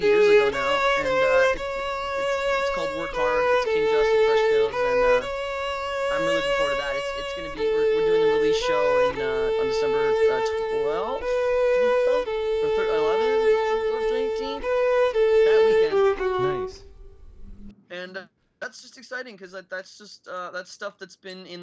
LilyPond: \new Staff \with { instrumentName = "violin" } { \time 4/4 \tempo 4 = 115 gis'4 cis''4 c''4 cis''4~ | cis''2 b'4 a'4~ | a'4 b'4 cis''2~ | cis''2~ cis''8 a'4.~ |
a'8 b'4 a'2~ a'8~ | a'4. b'2 a'8~ | a'1 | b'4 a'4. g'8 fis'4 | }